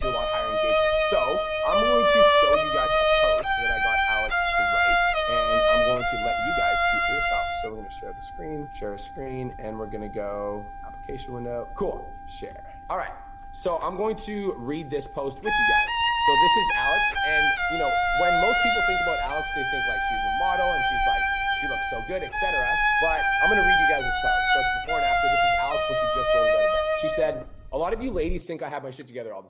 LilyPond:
\new Staff \with { instrumentName = "violin" } { \time 4/4 \tempo 4 = 70 dis''2 d''4 dis''4 | g''4 f''4 dis''4 f''4~ | f''4 g''2.~ | g''1~ |
g''2 gis''8 ais''4 gis''8 | g''8 f''2 g''4.~ | g''2 gis''4 g''4 | fis''4 f''4 dis''2 | }